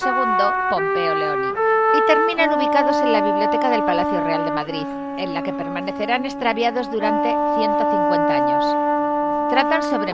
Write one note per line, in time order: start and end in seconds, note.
0.01 0.77 F#4
0.77 1.54 G4
1.55 2.33 A4
2.36 4.66 D4
4.66 6.99 C#4
6.99 10.11 D4